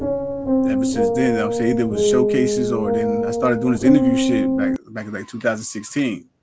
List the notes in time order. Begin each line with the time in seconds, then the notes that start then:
0.00 C#4
0.45 C4
0.95 A#3
1.91 G#3
2.84 A#3
3.83 C4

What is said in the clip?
ever since then, I'm saying there was showcases or then I started doing this interview shit back back in like 2016.